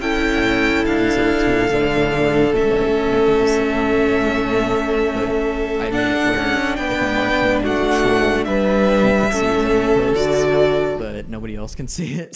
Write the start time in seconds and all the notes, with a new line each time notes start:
0.00 C#4 E4 A4 G5
0.85 D4 F5
1.69 D3 D4
2.53 A3 C#4 E5
5.90 D4 F#5
6.36 C#4
6.76 B3 B4 G5
7.62 A3 F#4 F#5
8.44 G3 B4 E5
9.30 A3 C#4 A4
10.12 D3 F#4 D5